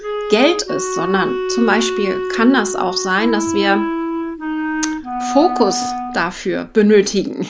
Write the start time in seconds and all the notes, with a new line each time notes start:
0.00 G#4
0.66 F#4
3.16 E4
4.37 D#4
5.01 B3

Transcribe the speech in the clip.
Geld ist, sondern zum Beispiel kann das auch sein, dass wir Fokus dafür benötigen.